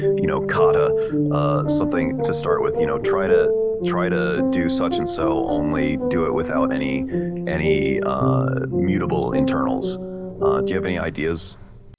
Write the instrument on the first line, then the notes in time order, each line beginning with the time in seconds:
tuba
0.00 G3
0.55 A3
1.09 D3
1.65 D4
1.91 C4
2.18 A#3
2.45 A3
2.73 A#3
3.02 G3
3.26 A3
3.80 F3
4.35 C4
4.91 F4
5.19 E4
5.47 D4
5.74 C4
5.99 B3
6.53 C4
7.12 F3
7.62 G3
8.20 C3
8.71 F3
9.31 C4
9.80 F#3
10.39 G3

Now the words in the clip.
you know, kata, uh, something to start with? You know, try to try to do such and so, only do it without any any uh, mutable internals. Uh, do you have any ideas?